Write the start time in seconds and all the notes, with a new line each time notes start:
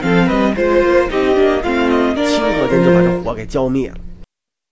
0.00 F3 C4 A4 F5
0.26 G3 B4 D#5
0.55 G#3 F4 C5
0.83 A#3
1.09 C4 D#4 G4 D#5
1.34 A#3 D4
1.63 A3 C4 F4 F5
1.89 D#5
2.15 A#3 D4 A#4 D5
2.42 D#4
2.69 F3 F4 C5